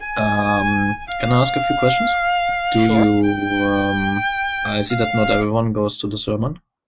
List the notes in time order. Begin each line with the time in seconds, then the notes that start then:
0.00 G#5
1.07 F5
3.22 G5
4.89 F5